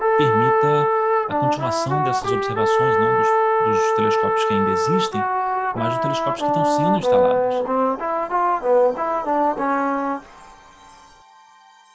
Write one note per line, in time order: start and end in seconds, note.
0.00 1.28 A4
1.28 1.58 D4
1.58 1.89 E4
1.89 2.22 F#4
2.24 2.55 G4
2.55 5.11 A4
5.11 5.75 F#4
5.76 6.39 E4
6.39 7.00 D4
7.00 7.64 B3
7.66 7.98 C4
7.99 8.30 E4
8.30 8.61 F4
8.61 8.93 B3
8.97 9.24 E4
9.24 9.56 D4
9.57 10.21 C#4